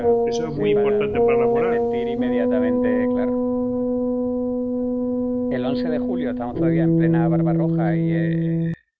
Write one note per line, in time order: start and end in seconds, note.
0.00 0.55 A#3
0.57 1.12 G#3
1.13 2.17 A#3
2.17 6.54 B3
6.55 8.73 E3